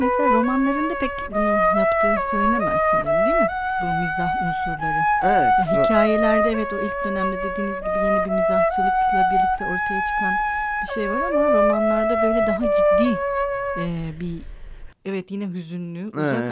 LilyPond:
\new Staff \with { instrumentName = "flute" } { \time 4/4 \tempo 4 = 138 b'4 cis''2 dis''4 | e''4 cis''4 dis''4 e''4 | fis''2. gis''4 | fis''4 e''4 dis''4 cis''4~ |
cis''2 dis''4 e''4 | fis''2 gis''2~ | gis''4 cis''4 d''4 e''4~ | e''4 d''4 cis''2 | }